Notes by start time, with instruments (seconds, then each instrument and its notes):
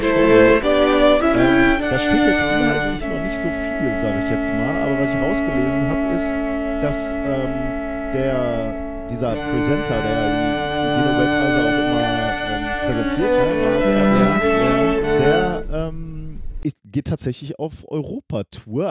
0.00 cello A3, viola E4, violin A4 C5
0.61 cello B3, viola D4, violin G4 D5
1.20 cello C#4, viola E4, violin A4 E5
1.37 violin G5
1.78 viola D4, cello D4, violin F#5
2.40 cello D3
3.00 cello A3, viola C#4, violin E5
9.29 cello D3, viola D4, violin F#5
12.01 cello D4
12.92 cello C#4
13.19 cello B3, violin B4
13.49 cello A3
13.79 cello G3, violin E5
14.37 cello A3, viola C#4, violin A4
14.97 cello D3, viola A3, violin F#5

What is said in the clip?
Show Notes. Ähm, da steht jetzt inhaltlich noch nicht so viel, sage ich jetzt mal, aber was ich rausgelesen habe, ist, dass ähm, der dieser Presenter, der die IG Nobelpreise auch immer ähm, präsentiert, ne, Mark Abrams, ja, ja. der ähm, geht tatsächlich auf Europatour.